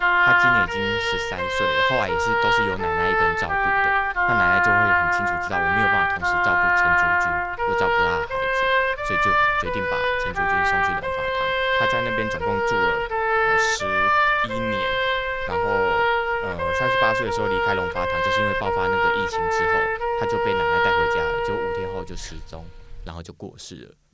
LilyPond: \new Staff \with { instrumentName = "oboe" } { \time 4/4 \tempo 4 = 87 f'4 ais'4 c''4 ais'4 | a'4 g'4 f'2 | g'4 f'2 ais'4 | c''4 d''4 b'4 g'4 |
c''2 ais'4 a'4 | d''4 c''4. ais'4. | c''4 ais'4 c''4 ais'4 | a'4 ais'2. | }